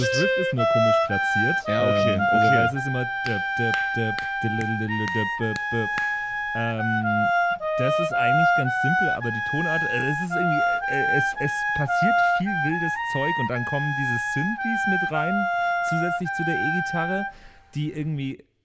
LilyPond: \new Staff \with { instrumentName = "clarinet" } { \time 4/4 \tempo 4 = 111 c''4 e''4 g''4 dis''4 | f''4 g''2.~ | g''4 ais''4 gis''2~ | gis''8 fis''8 f''4 dis''4 f''4 |
fis''4 gis''2 f''4 | g''4 gis''4 f''4 g''8 gis''8 | ais''4 gis''2 g''4 | f''2 g''2 | }